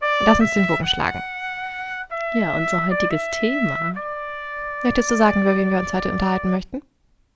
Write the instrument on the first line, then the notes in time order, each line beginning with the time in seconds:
trumpet
0.01 D5
0.40 E5
0.82 F#5
2.10 E5
2.90 D5
3.10 E5
3.95 D5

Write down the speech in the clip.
Lass uns den Bogen schlagen. Ja, unser heutiges Thema. Möchtest du sagen, über wen wir uns heute unterhalten möchten?